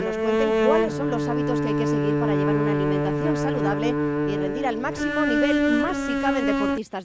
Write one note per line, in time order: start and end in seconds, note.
0.00 0.87 A3
0.87 4.96 D3
4.97 5.88 D4
5.89 6.78 C#4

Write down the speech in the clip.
nos cuenten cuáles son los hábitos que hay que seguir para llevar una alimentación saludable y rendir al máximo nivel más si caben deportistas